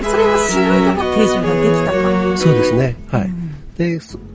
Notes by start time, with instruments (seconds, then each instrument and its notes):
0.00 cello G#3, viola G#4, violin B4 E5
0.49 cello F#3, viola C#4, violin A#4
0.95 viola B3, cello B3, violin F#4 D#5
1.42 cello E3, violin G#4 C#5
1.90 cello F#3, viola A#3, violin F#4
2.39 cello B2, viola D#4, violin B4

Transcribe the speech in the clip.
それをしないでも定住ができたか、そうですね。はい。うん。で、そ